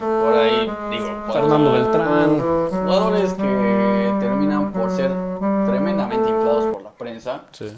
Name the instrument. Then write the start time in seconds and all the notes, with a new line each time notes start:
bassoon
0.00 A3
0.66 G#3
1.36 A3
2.03 D3
2.37 E3
2.70 F#3
3.37 G3
4.73 F#3
5.40 G3
6.08 A3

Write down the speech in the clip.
por ahí, digo, Fernando Beltrán, Jugadores que terminan por ser tremendamente inflados por la prensa, Sí.